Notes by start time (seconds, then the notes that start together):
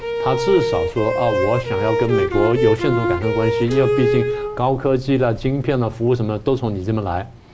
0.00 A#4
0.95 C5
1.64 A#4
2.09 G4
2.31 F4
2.55 A4
2.79 F4
3.21 A#4
3.68 G#4